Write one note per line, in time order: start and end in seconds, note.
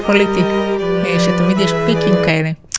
0.00 0.80 G3
0.00 1.54 G4
0.00 0.79 A#4
0.00 0.76 D#5
0.78 1.56 F3
0.78 2.30 B4
0.78 1.54 D5
1.55 2.30 E3
1.55 2.30 G#4
1.55 1.93 E5
1.94 2.30 D5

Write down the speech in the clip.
פוליטי, אה, שתמיד יש פיקים כאלה.